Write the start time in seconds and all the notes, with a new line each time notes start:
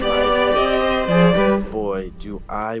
0.00 B3 G4 D5
0.55 C4 D#5
0.81 C5
1.06 F3 G#4 D5
1.33 G3 G4 B4